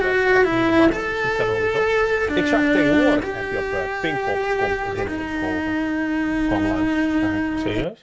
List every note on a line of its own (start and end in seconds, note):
0.00 0.44 F#4
0.44 0.90 E4
0.91 2.28 A4
2.28 3.20 D4
3.22 5.06 G4
5.07 7.84 D#4